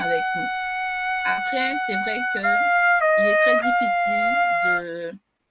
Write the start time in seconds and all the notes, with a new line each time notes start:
0.00 F#5
2.42 F5
3.01 D#5
3.62 F5